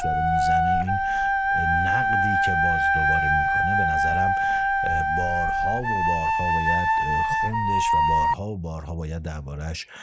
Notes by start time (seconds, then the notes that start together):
0.00 F#5
0.86 G5
5.82 A5
7.51 A#5